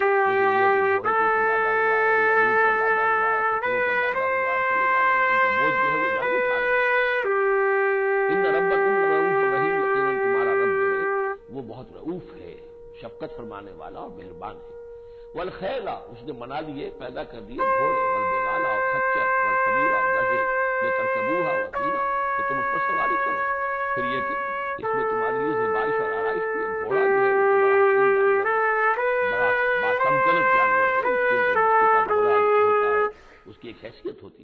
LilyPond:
\new Staff \with { instrumentName = "trumpet" } { \time 4/4 \tempo 4 = 58 g'4 a'2~ a'8 b'8 | c''2 b'4 g'4~ | g'2. ais'4~ | ais'1~ |
ais'4 c''2.~ | c''4 cis''2. | a'2 g'4. a'8 | b'4 c''4 b'8 a'8 gis'4 | }